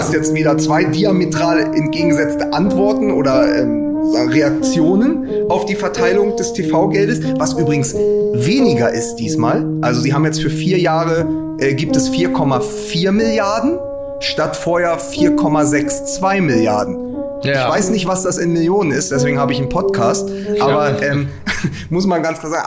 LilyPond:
\new Staff \with { instrumentName = "tuba" } { \time 4/4 \tempo 4 = 91 dis2 dis'4 d'4 | c'4 d'4 dis'4 c'4 | gis4 ais4 dis4 c'8 ais8 | gis4 ais4 dis2~ |
dis4 dis'4 c'4 gis4 | cis'2. d'4 | cis'4 b4 cis'4 fis4~ | fis4 b4 g4 gis4 | }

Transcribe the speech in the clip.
hast jetzt wieder zwei diametral entgegengesetzte Antworten oder ähm, Reaktionen auf die Verteilung des TV-Geldes, was übrigens weniger ist diesmal. Also sie haben jetzt für vier Jahre äh, gibt es 4,4 Milliarden statt vorher 4,62 Milliarden. Ja. Ich weiß nicht, was das in Millionen ist, deswegen habe ich einen Podcast. Aber ja. ähm, muss man ganz klar sagen.